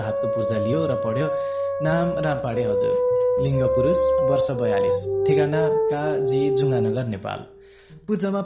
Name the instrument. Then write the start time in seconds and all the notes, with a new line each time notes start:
horn
0.00 C#5
2.51 B4
3.51 C5
4.52 B4
5.02 G4
5.50 A4
6.01 G4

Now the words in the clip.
हातको पूर्जा लियो र पढ्यो नाम रामपाडे हजुर लिङ्ग पुरुष वर्ष बयालिस ठेगाना का जी जुङ्गानगर नेपाल। पूजामा